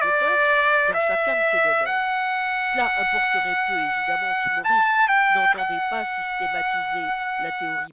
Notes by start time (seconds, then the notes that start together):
0.00 D5
0.93 E5
1.85 F#5
4.64 A5
5.08 G5
5.57 F#5